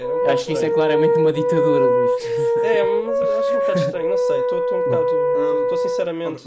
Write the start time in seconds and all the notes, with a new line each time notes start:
0.00 B4
0.46 A#4
1.33 B4
2.20 A#4
3.04 C#5
3.94 B4